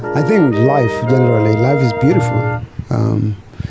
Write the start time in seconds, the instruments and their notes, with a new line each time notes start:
0.00 tuba G#3, trombone D4, horn F4, trumpet A#4
0.50 tuba G3, trombone D#4, horn A#4, trumpet D#5
1.05 tuba G#3, horn C5, trumpet F5
1.55 tuba A#3, horn A#4
2.09 tuba A#2, trombone D4
2.31 horn G#4